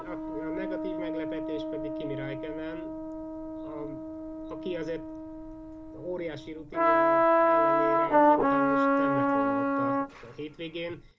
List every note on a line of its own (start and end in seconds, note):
0.00 6.73 D#4
6.73 8.10 E4
8.10 8.38 D4
8.40 10.09 C#4